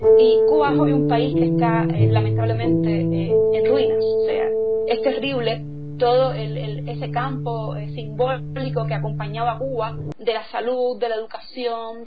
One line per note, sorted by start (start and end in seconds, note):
0.01 0.66 A3
0.66 1.31 D3
1.31 1.97 E3
1.97 2.62 A2
2.63 3.27 E3
3.27 5.23 A3
5.23 10.12 D3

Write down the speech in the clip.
Y Cuba es hoy un país que está eh, lamentablemente eh, en ruinas. O sea, es terrible todo ese campo eh, simbólico que acompañaba a Cuba de la salud, de la educación,